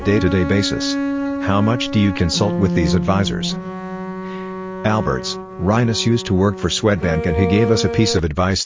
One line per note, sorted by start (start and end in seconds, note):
0.00 2.34 C#4
2.34 3.48 F3
3.48 7.01 F#3
7.01 8.19 A#3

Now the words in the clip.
day-to-day -day basis. How much do you consult with these advisors? Alberts, Rinus used to work for Swedbank and he gave us a piece of advice